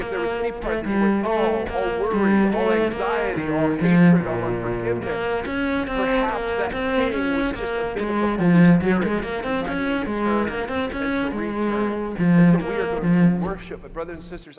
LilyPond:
\new Staff \with { instrumentName = "cello" } { \time 4/4 \tempo 4 = 143 ais4. a8 g4 a4 | ais4 g4 a4 ais4 | dis4 f4 ais,2 | ais4 cis'4 c'4 ais4 |
c'4 cis'4 ais4 gis4 | f4 fis8 gis8 ais8 c'8 cis'4 | gis4 ais8 c'8 cis'4 gis4~ | gis4 f4 ais4 f4 | }